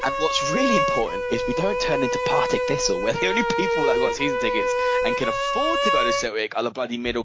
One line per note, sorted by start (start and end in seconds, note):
0.00 1.03 C#5
1.07 3.12 B4
3.12 4.16 A#4
4.18 5.21 B4
5.21 6.24 C#5